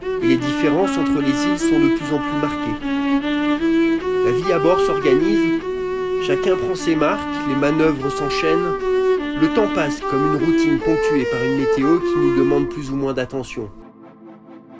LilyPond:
\new Staff \with { instrumentName = "viola" } { \time 4/4 \tempo 4 = 150 fis'8 e'8 d'4 cis'4 d'4 | e'4 d'2 cis'4 | d'4 e'4 fis'4 g'4~ | g'8 fis'8 e'4 fis'2~ |
fis'4 d'2. | g'2 fis'4 d'4~ | d'4 g'4 e'4 a'4 | ais'4 a'8 g'8 f'2 | }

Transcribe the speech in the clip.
et les différences entre les îles sont de plus en plus marquées. La vie à bord s'organise Chacun prend ses marques, les manœuvres s'enchaînent, le temps passe comme une routine ponctuée par une météo qui nous demande plus ou moins d'attention.